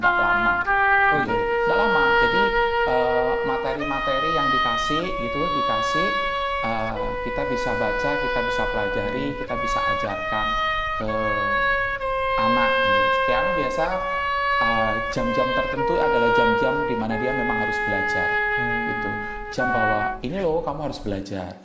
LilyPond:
\new Staff \with { instrumentName = "oboe" } { \time 4/4 \tempo 4 = 95 f'4 g'4 ais'2~ | ais'2 dis''2 | cis''2. b'4~ | b'2. cis''4 |
dis''4. cis''4. c''4~ | c''2 cis''2 | c''4 ais'2 gis'4~ | gis'2. fis'4 | }